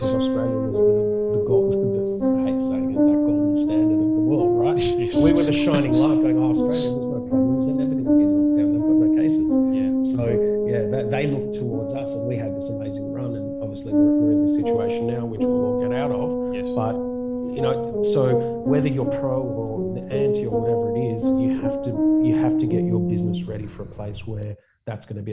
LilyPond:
\new Staff \with { instrumentName = "tuba" } { \time 4/4 \tempo 4 = 82 c'4 gis4 g4 c'4 | d'4 dis'4 f'4 d'4 | dis'4 b4 c'4 d'4 | dis'4 c'4 gis2 |
cis'2. d'4 | ais4 b2. | ais8 gis8 ais8 c'8 cis'4 fis8 gis8 | ais4 c'8 cis'8 dis'4 f4 | }